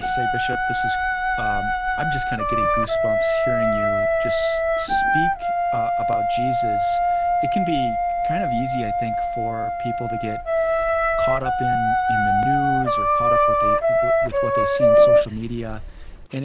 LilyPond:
\new Staff \with { instrumentName = "flute" } { \time 4/4 \tempo 4 = 126 fis''1~ | fis''4 d''4 e''2~ | e''2~ e''16 g''4 f''8.~ | f''1~ |
f''1~ | f''2 e''2 | fis''2. d''4~ | d''4 e''4 cis''4 d''4 | }